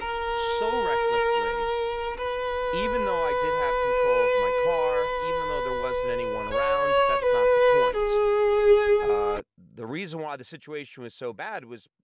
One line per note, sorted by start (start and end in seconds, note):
0.00 2.17 A#4
2.17 6.51 B4
6.51 7.22 C#5
7.22 7.93 B4
7.93 9.37 G#4